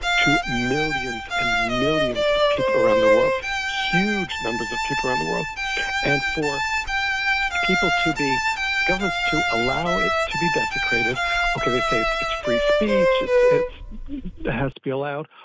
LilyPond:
\new Staff \with { instrumentName = "violin" } { \time 4/4 \tempo 4 = 140 f''4 g''2 f''4 | dis''4 d''4 c''2 | g''2 a''2~ | a''4 g''2 a''4 |
g''4. f''4. a''4 | g''4 f''2 e''4 | a''4 g''4 f''4 e''4~ | e''4 d''4 c''4 b'4 | }